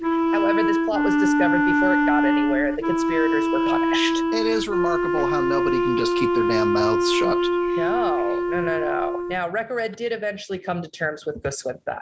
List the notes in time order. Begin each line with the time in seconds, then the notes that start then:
0.00 E4
0.90 D4
2.79 E4
4.67 F4